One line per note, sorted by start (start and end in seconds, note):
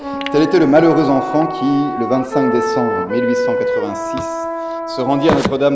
0.00 0.75 C#4
0.75 2.29 F#4
2.30 3.07 A4
3.09 3.85 B4
3.85 5.39 E4